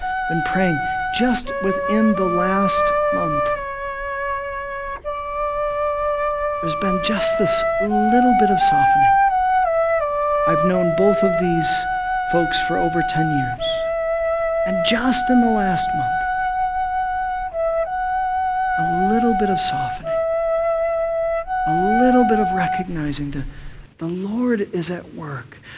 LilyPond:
\new Staff \with { instrumentName = "flute" } { \time 4/4 \tempo 4 = 84 fis''2 cis''4 d''4~ | d''4 cis''2 d''4~ | d''2 e''4 fis''4 | g''4 fis''8 e''8 d''4 e''4 |
fis''2. e''4~ | e''4 fis''2.~ | fis''8 e''8 fis''2. | e''2 fis''2 | }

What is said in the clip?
been praying just within the last month, there's been just this little bit of softening. I've known both of these folks for over 10 years. And just in the last month, a little bit of softening, a little bit of recognizing that the Lord is at work.